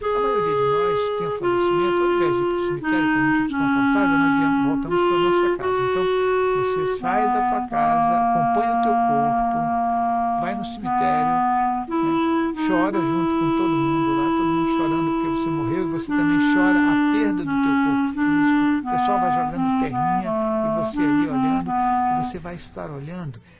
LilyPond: \new Staff \with { instrumentName = "clarinet" } { \time 4/4 \tempo 4 = 86 gis'2 f'2 | dis'4 cis'2 f'4 | fis'2 b4 ais4~ | ais2.~ ais8 b8~ |
b4 e'4 dis'8 e'4.~ | e'2. d'4~ | d'4 cis'4 d'4 b4 | c'8 b8 a4 d'8 c'8 b4 | }